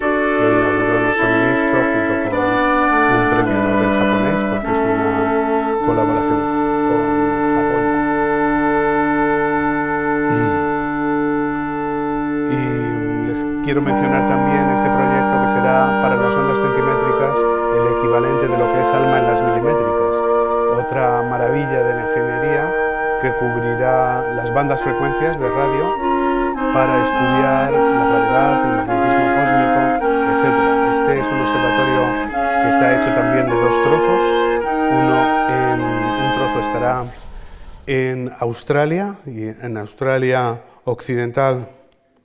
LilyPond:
<<
  \new Staff \with { instrumentName = "flute" } { \time 4/4 \tempo 4 = 52 d''4 e''4 fis''4 e''4~ | e''4 fis''2.~ | fis''1 | g''2 d''2 |
f''4 d''4 g''2~ | g''2 ais''4 gis''4 | g''4 f''4 g''4 gis''4 | f''8 e''8 gis''4 g''4 gis''4 | }
  \new Staff \with { instrumentName = "oboe" } { \time 4/4 a'2 d''4 b'4 | a'1~ | a'1 | ais'1 |
c''4 ais'2.~ | ais'2. c''4 | ais'4 gis'4 ais'4 c''4 | gis'4 cis''8 c''8 ais'4 c''4 | }
  \new Staff \with { instrumentName = "clarinet" } { \time 4/4 fis'4 e'4 d'2 | cis'4 d'2.~ | d'1~ | d'2 g'4 f'4~ |
f'2 dis'2~ | dis'4. f'8 g'8 f'8 dis'8 c'8 | cis'8 dis'8 f'8 dis'8 cis'4 dis'4 | cis'8 dis'8 f'4 dis'2 | }
  \new Staff \with { instrumentName = "bassoon" } { \time 4/4 d'4 cis'4 b8 a8 g4 | a4 d2.~ | d1 | g2~ g8 a8 ais4 |
a4 ais4 dis2~ | dis2 dis'8 cis'8 c'8 gis8 | ais8 c'8 cis'8 c'8 ais4 gis4 | cis'4 ais4 dis'4 gis4 | }
>>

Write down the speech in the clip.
lo inauguró nuestro ministro junto con un premio Nobel japonés, porque es una colaboración con Japón. Y les quiero mencionar también este proyecto que será para las ondas centimétricas el equivalente de lo que es ALMA en las milimétricas, otra maravilla de la ingeniería que cubrirá las bandas frecuencias de radio para estudiar la gravedad, el magnetismo cósmico, etc. Este es un observatorio que está hecho también de dos trozos. Uno en, un trozo estará en Australia, y en Australia occidental,